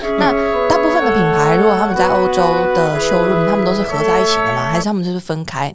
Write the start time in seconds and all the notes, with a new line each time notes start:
0.00 C#4 G#4 C#5 E5
0.52 B3
0.97 A3 A4 F#5
1.93 B3 F#4 B4
2.90 E3 G#4 E5
3.88 A3 A4 C#5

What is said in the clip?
那大部分的品牌，如果他们在欧洲的 showroom，他们都是合在一起的吗？还是他们就是分开？